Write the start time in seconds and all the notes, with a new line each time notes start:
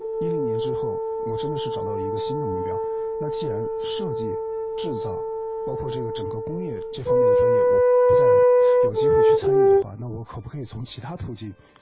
0.00 A4
7.05 B4
8.93 A4
9.42 G4